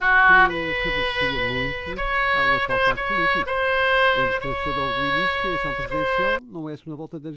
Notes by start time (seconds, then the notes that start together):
0.00 F#4
0.49 B4
1.96 C#5
2.68 C5
2.96 C#5
3.46 C5
4.40 C#5
5.90 C5